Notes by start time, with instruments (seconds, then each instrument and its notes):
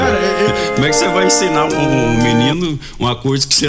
0.00 tuba G#3, trombone G#4, horn C5, trumpet F5
0.84 tuba A#3, trombone D4, horn A#4
1.71 tuba D#3, trombone D#4, trumpet G5
2.15 trombone D4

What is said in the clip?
Cara, eu, Como é que você vai ensinar um, um, menino uma coisa que você